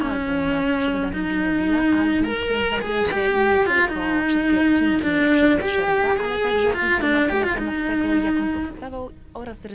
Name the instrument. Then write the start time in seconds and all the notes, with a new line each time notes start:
cello
0.00 C#4
1.12 D#4
2.24 A#4
2.80 G#4
3.11 G4
3.66 F4
3.88 D#4
5.03 D4
5.60 G4
6.16 G#4
6.73 F4
7.01 D4
7.29 G4
7.43 F4
7.58 D#4